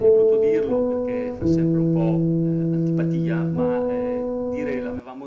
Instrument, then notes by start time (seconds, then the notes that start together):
tuba
0.00 A3
0.68 B3
1.41 E3
3.55 B3